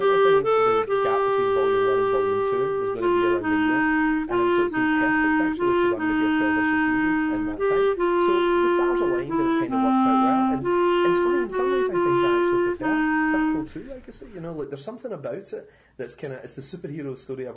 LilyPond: \new Staff \with { instrumentName = "clarinet" } { \time 4/4 \tempo 4 = 141 g'4 a'4 g'2~ | g'2. f'4 | dis'2 f'4 dis'4~ | dis'4 f'4 dis'2~ |
dis'4.~ dis'16 g'4 f'4~ f'16~ | f'4.~ f'16 e'4 c'4~ c'16~ | c'4 f'2 fis'4 | f'2 dis'2 | }